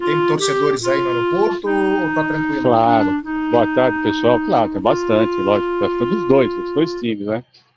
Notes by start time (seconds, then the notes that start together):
0.00 F4
0.38 G4
0.81 F4
1.62 D#4
2.82 D4
3.22 D#4
4.82 F4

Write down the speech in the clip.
Tem torcedores aí no aeroporto ou tá tranquilo? Claro. Boa tarde, pessoal. Claro, tem bastante, lógico. Tem dos dois, dos dois times, né?